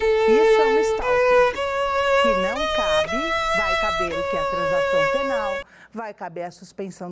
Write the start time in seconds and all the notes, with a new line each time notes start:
0.00 A4
1.01 B4
1.55 C#5
2.55 D#5
3.07 E5
4.11 C#5